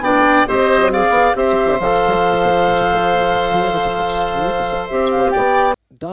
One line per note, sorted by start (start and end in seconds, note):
0.00 0.44 B3
0.00 0.46 D4
0.00 0.47 D5
0.00 0.47 G5
0.46 1.09 C4
0.46 0.90 G4
0.46 0.91 C5
0.46 0.91 D#5
0.91 1.34 G#4
0.91 1.36 D5
0.91 1.35 F5
1.09 1.31 B3
1.34 1.79 C4
1.34 1.78 G4
1.34 5.31 C5
1.34 1.79 E5
1.79 4.88 F3
1.79 4.89 A4
1.79 4.87 F5
4.87 5.34 C4
4.87 5.74 G4
4.87 5.09 E5
5.10 5.30 F5
5.30 5.74 D5
5.30 5.74 G5
5.36 5.74 B3